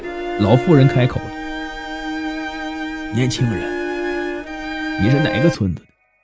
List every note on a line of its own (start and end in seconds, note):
0.00 1.13 D4
0.00 1.11 F4
0.00 5.00 A#4
0.00 1.12 F5
1.12 3.34 D#4
1.12 3.35 D#4
1.12 3.34 G5
3.35 4.44 D4
3.35 4.42 F4
3.35 4.46 G#5
4.42 5.53 D#4
4.42 5.55 D#4
4.42 5.55 G5
5.02 5.55 C5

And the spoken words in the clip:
老妇人开口了：“年轻人，你是哪个村子的？